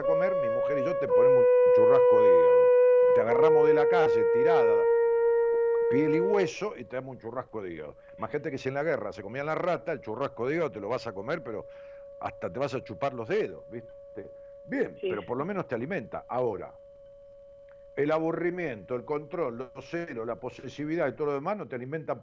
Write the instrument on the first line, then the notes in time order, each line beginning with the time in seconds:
horn
0.00 C#5
1.09 B4
3.27 A#4
6.54 C#5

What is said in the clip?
a comer, mi mujer y yo te ponemos un churrasco de hígado. Te agarramos de la calle, tirada, piel y hueso, y te damos un churrasco de hígado. Imagínate que si en la guerra se comía la rata, el churrasco de hígado te lo vas a comer, pero hasta te vas a chupar los dedos, ¿viste? Bien, pero por lo menos te alimenta. Ahora, el aburrimiento, el control, los celos, la posesividad y todo lo demás no te alimentan